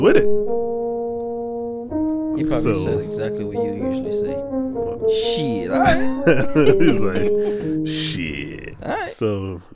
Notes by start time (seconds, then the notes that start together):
0.00 G#3
0.46 A#3
1.90 D#4
2.36 D#3
2.84 G#3
3.54 A#3
3.80 C4
4.03 G#3
4.26 C#4
4.50 C4
4.74 A#3
5.00 A3
5.21 A#3
5.69 C4
6.16 C#4
6.66 G3
7.16 G#3
7.60 D#3